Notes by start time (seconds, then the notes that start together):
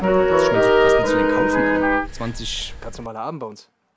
0.00 F#3 F#4 A#4 C#5
0.29 E3
0.51 D#3 G4 D#5
1.01 G#3 D#4 B4
1.53 G#4
1.81 G4